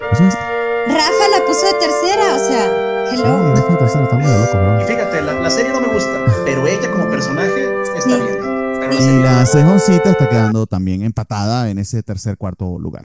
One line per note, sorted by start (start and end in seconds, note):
0.00 1.05 A#3
0.00 1.05 A#4
0.00 1.03 D5
0.00 2.10 F5
1.05 2.11 A3
1.05 2.10 F4
1.05 1.56 C5
1.56 2.08 D5
2.09 3.14 G3
2.09 3.14 A#3
2.09 4.20 E5
2.09 3.15 G5
3.14 4.19 A3
3.14 4.19 C4
3.14 5.27 F5
4.20 5.25 B3
4.20 6.31 G4
4.20 5.24 D5
5.24 6.33 C4
5.24 7.34 C5
5.24 6.31 E5
6.31 7.36 F3
6.31 7.34 A4
6.31 8.41 D5
7.34 8.42 G3
7.34 9.45 G4
7.34 8.42 B4
8.42 9.44 C4
8.42 10.52 C5
8.42 9.45 E5
9.44 10.50 A3
9.44 10.52 A4
9.44 10.50 F#5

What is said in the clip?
Eso es. Rafa la puso de tercera, o sea, hello. Sí, Rafa de tercera, está medio loco, pero. Y fíjate, la, la serie no me gusta, pero ella como personaje está Sí. bien. Pero la Y la- cejoncita está quedando también empatada en ese tercer, cuarto lugar.